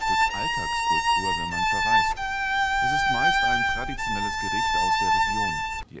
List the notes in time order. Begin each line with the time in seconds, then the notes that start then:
0.00 A5
0.30 A#5
1.51 A5
2.17 G5
3.97 A5